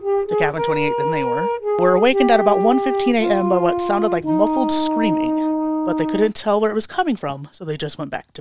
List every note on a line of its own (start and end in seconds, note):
0.00 0.25 G4
0.25 0.51 G#4
0.55 1.59 A#4
1.59 2.08 G#4
2.08 3.13 G4
3.15 4.20 F4
4.20 6.30 D#4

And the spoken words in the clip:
to cabin 28 than they were, were awakened at about 1:15 a.m. by what sounded like muffled screaming, but they couldn't tell where it was coming from, so they just went back to